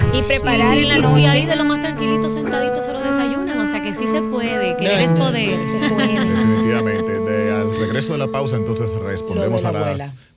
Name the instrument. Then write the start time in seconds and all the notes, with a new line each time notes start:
double bass
0.00 G#3
0.48 A3
1.00 D3
1.47 D4
1.96 A3
2.49 B3
2.99 C#4
3.47 D4
3.96 A3
4.47 B3
4.95 E3
5.47 A3